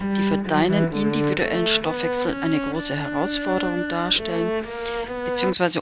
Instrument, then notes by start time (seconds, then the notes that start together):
cello
0.00 G3
0.46 F#3
0.68 E3
0.91 D3
1.40 A3
1.83 B3
2.30 C#4
2.75 D4
4.18 A3
4.63 A#3
5.07 B3